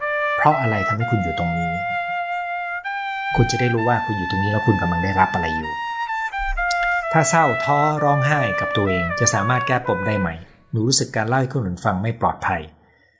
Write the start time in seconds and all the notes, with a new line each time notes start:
0.00 D5
0.50 E5
1.00 F5
2.84 G5
3.77 A5
5.62 A#5
6.07 A5
6.31 G5
6.56 F5
7.02 E5
7.96 D5
8.86 E5
9.09 D5
9.32 C#5
9.84 B4